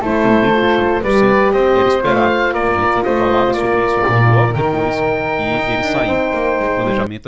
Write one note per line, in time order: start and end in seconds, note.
0.00 1.02 A3
0.00 0.50 E4
0.00 1.01 A4
0.00 1.03 C5
0.52 1.02 F4
1.02 1.52 G3
1.02 2.02 G4
1.02 1.52 B4
1.02 1.52 D5
1.52 2.03 C4
1.52 2.53 C5
1.52 2.02 D#5
2.02 2.53 A3
2.02 4.54 F4
2.02 2.54 F5
2.53 3.04 A#3
2.53 3.03 A#4
2.53 3.03 D5
3.03 3.53 A3
3.03 3.55 C5
3.03 3.53 D#5
3.53 4.03 A#3
3.53 6.07 A#4
3.53 4.54 D5
4.07 4.55 A#2
4.54 5.55 D#3
4.54 7.07 D#4
4.54 7.06 G5
5.57 5.82 D#4
5.82 6.06 D4
6.06 6.31 C4
6.06 7.07 C5
6.33 6.58 A#3
6.59 6.83 G#3
6.83 7.07 G3